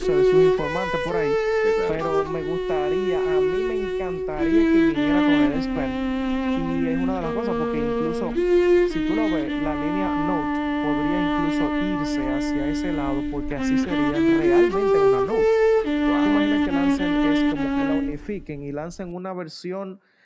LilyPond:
\new Staff \with { instrumentName = "viola" } { \time 4/4 \tempo 4 = 106 fis'4 b'4 a'4. g'8 | fis'2.~ fis'8. e'16~ | e'8. d'4 c'2~ c'16~ | c'8. ais2 f'4 dis'16~ |
dis'8. d'2.~ d'16~ | d'1 | c'8 d'8 e'8 f'8 g'4 a'4 | d'4. cis'8 d'4 cis'4 | }